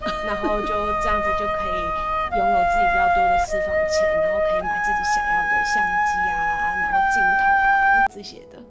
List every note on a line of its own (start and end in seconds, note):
0.00 2.31 D#5
2.31 3.46 F5
3.47 4.60 D#5
4.60 6.91 G#5
6.91 8.07 G5